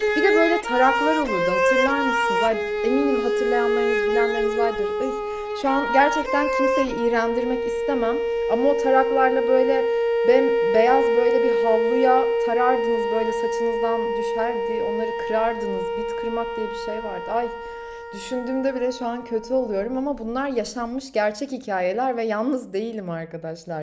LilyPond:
\new Staff \with { instrumentName = "violin" } { \time 4/4 \tempo 4 = 96 gis'4 ais'4 c''4 ais'4 | gis'1~ | gis'4 ais'4 c''4 ais'4~ | ais'1~ |
ais'1~ | ais'1~ | ais'1~ | ais'1 | }